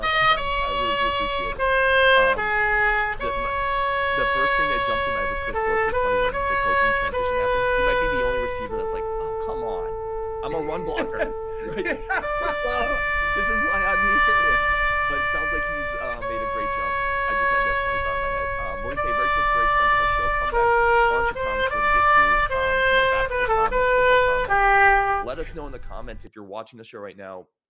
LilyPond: \new Staff \with { instrumentName = "oboe" } { \time 4/4 \tempo 4 = 76 dis''8 cis''4. c''4 gis'4 | cis''2. a'8 b'8 | cis''4 b'2 a'4~ | a'2.~ a'8 d''8~ |
d''1~ | d''8 cis''2.~ cis''8 | d''2 ais'4 c''8 d''8~ | d''8 c''4 b'16 a'16 b'4 g'4 | }